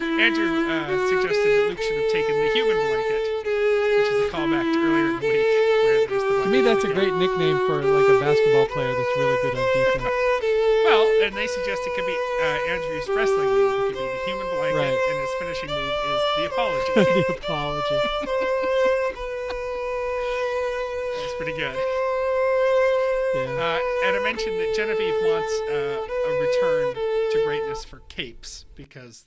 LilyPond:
\new Staff \with { instrumentName = "violin" } { \time 4/4 \tempo 4 = 69 e'4 fis'8 gis'8 a'2 | gis'4 e'4 a'4 g'4 | fis'4 g'8 a'8 b'4 c''8 b'8 | a'4 b'2 g'4 |
c''2 d''4 c''4 | d''4 c''4 b'2~ | b'4 c''2 b'4 | a'2 b'4 a'4 | }